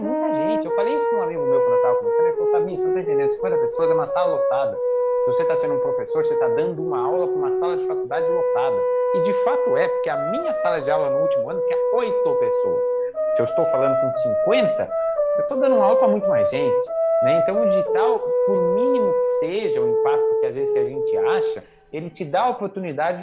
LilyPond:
\new Staff \with { instrumentName = "horn" } { \time 4/4 \tempo 4 = 89 dis'4 ais'4 b'4 ais'8 gis'8 | fis'8 gis'8 ais'8 b'8 cis''4 b'4~ | b'4 ais'4 fis'2 | b'2. e''8 dis''8 |
cis''4 b'2~ b'8 dis''8 | e''4 dis''4 e''8 d''8 c''4 | d''8 b'8 e''4 d''8 a'8 b'4~ | b'4 a'4. gis'8 a'4 | }